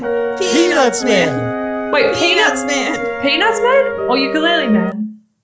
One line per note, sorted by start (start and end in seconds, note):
0.00 0.99 A#3
0.00 1.01 A#4
0.00 0.98 C#5
0.00 1.99 F#5
0.99 1.96 C4
0.99 2.98 G#4
0.99 1.97 D#5
1.96 2.45 C#4
1.96 4.92 C#5
1.96 3.95 F5
2.45 2.94 C4
2.97 3.45 A#3
2.97 4.92 A#4
3.45 3.95 G#3
3.95 4.92 G3
3.95 4.92 D#5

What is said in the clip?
Man. Peanuts Man! Wait, Peanuts peanuts, Man. peanuts man or ukulele man?